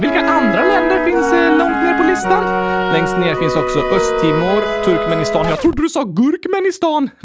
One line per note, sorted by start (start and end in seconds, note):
0.00 0.55 C#4
0.00 0.56 E4
0.00 1.12 G#4
0.00 1.09 E5
0.55 1.09 B3
0.55 1.12 D#4
1.09 1.65 A#3
1.09 2.20 C#4
1.09 1.66 F#4
1.09 3.30 F#5
1.66 2.22 G#3
1.66 2.22 G#4
2.20 3.33 F#3
2.20 4.43 F#4
2.20 3.34 A#4
3.30 3.90 B3
3.30 5.53 B4
3.30 4.41 D#5
3.91 4.45 A#3
4.44 5.53 G#3
4.44 5.53 G#4
4.44 5.53 E5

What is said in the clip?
Vilka andra länder finns eh, långt ner på listan? Längst ner finns också Östtimor, Turkmenistan. Jag trodde du sa Gurkmenistan!